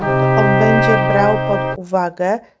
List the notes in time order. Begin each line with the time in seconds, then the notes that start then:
0.00 C3 D#4 G4 C5